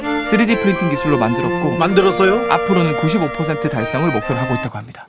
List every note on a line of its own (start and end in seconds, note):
0.00 0.47 D4
0.00 0.24 D4
0.00 0.23 A4
0.00 0.47 F5
0.23 0.48 A#4
0.23 0.47 D5
0.47 0.94 E4
0.47 0.72 A4
0.47 1.87 C5
0.47 0.93 G5
0.72 0.96 G4
0.93 1.41 F4
0.93 2.35 F4
0.93 1.87 A5
1.41 1.88 F3
1.87 3.77 A#3
1.87 3.76 D5
1.87 3.74 F5
2.35 4.22 A#4
3.76 4.22 D#4
3.76 4.68 D#5
3.76 4.21 G5
4.21 4.68 C4
4.21 4.68 C5
4.21 4.68 A5